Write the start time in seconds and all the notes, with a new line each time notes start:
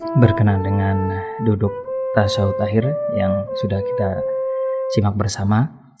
0.00 E4
0.45 A4
1.64 B4
1.84 C5
2.79 D5
3.46 C5
3.69 B4
4.12 C5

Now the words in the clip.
berkenan dengan duduk tasawuf akhir yang sudah kita simak bersama.